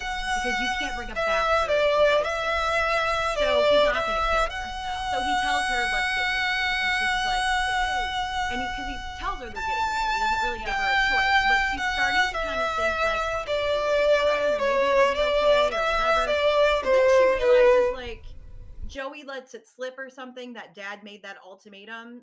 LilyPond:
\new Staff \with { instrumentName = "violin" } { \time 4/4 \tempo 4 = 107 fis''2 e''4 d''4 | e''2 d''4 e''4 | fis''1~ | fis''1~ |
fis''4 a''2 g''4~ | g''4 fis''4 e''2 | d''2 cis''4 d''4 | e''4 d''4 c''4 b'4 | }